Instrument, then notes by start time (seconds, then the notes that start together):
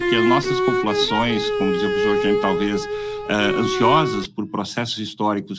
violin
0.00 F4
0.44 F#4
0.86 G#4
1.08 A#4
1.27 G#4
3.38 F#4